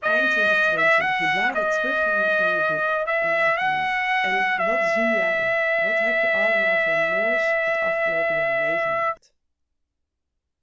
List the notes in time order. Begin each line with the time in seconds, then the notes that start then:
0.02 D#5
0.77 E5
1.01 F#5
1.54 D#5
3.06 E5
3.57 F#5
4.58 E5